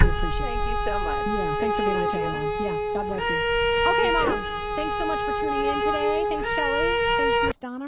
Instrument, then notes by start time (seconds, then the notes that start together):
cello
0.00 G#4
3.19 A#4
4.29 G#4
6.43 A#4